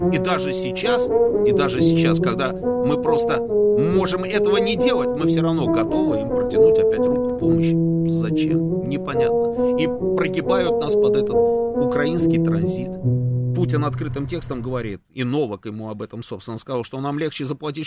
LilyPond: \new Staff \with { instrumentName = "tuba" } { \time 4/4 \tempo 4 = 138 fis2 b8 ais8 gis8 fis8 | e4 fis4 b4 ais4 | gis4 fis4 gis8 ais8 b4 | e4 e'8 dis'8 cis'8 b8 a4 |
b4 e2 dis8 e8 | fis4 ais4 b4 fis4 | b8 ais8 gis4 ais4 b4 | e4 fis4 b,2 | }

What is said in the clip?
И даже сейчас, и даже сейчас, когда мы просто можем этого не делать, мы все равно готовы им протянуть опять руку помощи. Зачем? Непонятно. И прогибают нас под этот украинский транзит. Путин открытым текстом говорит, и Новак ему об этом, собственно, сказал, что нам легче заплатить